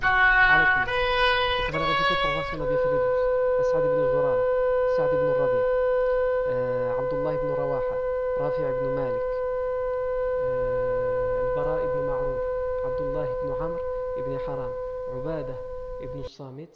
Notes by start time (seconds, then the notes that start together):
0.02 F#4
0.86 B4
1.72 C#5
2.57 B4